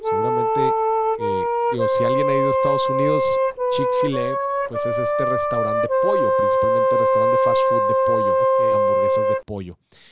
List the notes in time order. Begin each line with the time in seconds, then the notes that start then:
0.00 A4
1.17 A#4
1.76 C5
3.56 B4
4.09 C#5
4.72 D5
5.88 C5